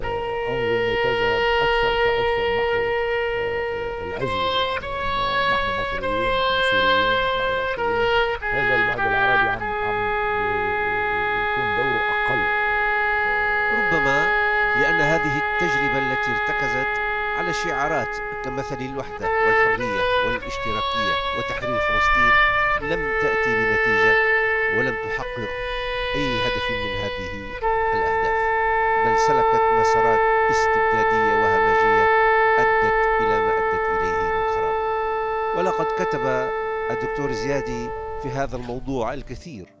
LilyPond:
\new Staff \with { instrumentName = "oboe" } { \time 4/4 \tempo 4 = 50 ais'2.~ ais'8 c''8 | cis''4 c''4. ais'8 gis'8 g'8 | gis'1~ | gis'1 |
a'8 b'8 cis''4 d''4 a'4~ | a'4 b'2 a'4~ | a'1~ | a'1 | }